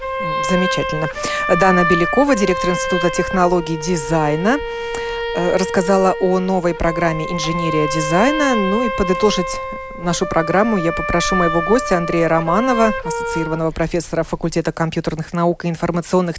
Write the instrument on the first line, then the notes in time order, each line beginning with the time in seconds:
oboe
0.00 C5
1.14 D5
2.26 C5
3.41 A#4
6.82 C5
10.20 D5
12.45 C5
13.03 A#4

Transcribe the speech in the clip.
Замечательно. Дана Белякова, директор Института технологий дизайна. э, рассказала о новой программе «Инженерия дизайна». Ну и подытожить нашу программу я попрошу моего гостя Андрея Романова, ассоциированного профессора факультета компьютерных наук и информационных